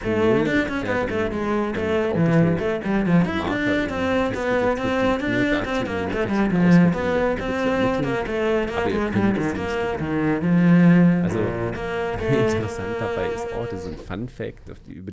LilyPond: \new Staff \with { instrumentName = "cello" } { \time 4/4 \tempo 4 = 138 a4 d'8 cis'8 b8 a8 gis4 | a4 e4 a8 g8 f8 e'8 | d'4 c'4 b4 c'4 | d'4 c'8 ais8 a8 g8 f4 |
b4 c'4. ais8 a4 | ais8 gis8 g8 dis8 ais4 dis4 | f2 ais,4 ais4 | a4 ais2. | }